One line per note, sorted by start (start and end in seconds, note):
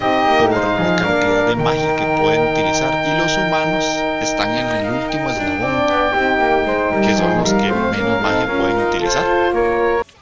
0.00 0.26 C4
0.00 1.03 D#4
0.00 0.53 G4
0.00 0.49 D#5
0.27 0.51 A#3
0.51 0.77 G#3
0.51 0.77 C5
0.51 1.55 F5
0.77 1.04 F3
0.77 1.03 G#4
1.03 1.57 A#3
1.03 1.55 D4
1.03 5.59 A#4
1.56 4.56 D#3
1.56 5.60 D#4
1.56 4.83 G5
4.56 5.34 D#4
4.83 5.08 F5
5.08 7.42 G5
5.38 5.61 D4
5.60 5.87 C4
5.60 6.11 D4
5.60 6.12 D5
5.87 6.13 B3
6.11 6.38 C4
6.11 7.67 D#4
6.11 6.64 G4
6.38 6.64 A#3
6.65 6.91 G#3
6.65 6.91 C5
6.91 7.16 G3
6.91 7.17 A#4
7.16 7.42 F3
7.16 7.42 G#4
7.42 7.68 G3
7.42 7.67 A#4
7.42 9.00 F5
7.67 7.93 A3
7.67 7.95 C4
7.67 7.93 C5
7.93 8.19 A#3
7.93 8.20 C#4
7.93 8.22 A#4
8.20 8.47 C4
8.20 8.47 D#4
8.20 8.46 A4
8.46 8.73 C#4
8.46 10.02 F4
8.46 8.99 A#4
8.75 9.02 D#4
8.99 9.52 F4
8.99 9.51 A4
8.99 9.54 C5
9.52 10.02 A#3
9.52 10.02 A#4
9.52 10.02 C#5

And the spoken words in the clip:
por la cantidad de magia que pueden utilizar y los humanos están en el último eslabón, que son los que menos magia pueden utilizar.